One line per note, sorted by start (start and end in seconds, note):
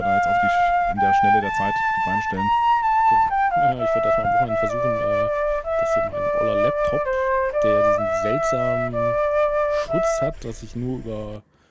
0.00 0.94 F5
0.96 1.40 G5
1.40 2.34 A5
2.36 2.82 A#5
2.82 3.29 A5
3.29 3.50 G5
3.50 3.74 F5
3.78 4.23 E5
4.23 4.46 F5
4.47 4.69 E5
4.69 5.62 D5
5.63 6.10 E5
6.12 7.05 D5
7.05 7.51 C5
7.52 7.97 D5
7.97 8.91 E5
8.92 9.86 D5
9.87 10.34 E5